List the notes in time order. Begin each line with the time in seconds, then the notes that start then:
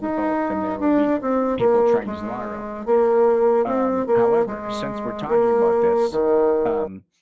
0.00 D#4
0.80 D4
1.21 C4
1.58 A#3
2.06 G#3
2.86 A#3
3.66 C4
4.06 A#3
4.46 G#3
5.28 A#3
6.11 D#3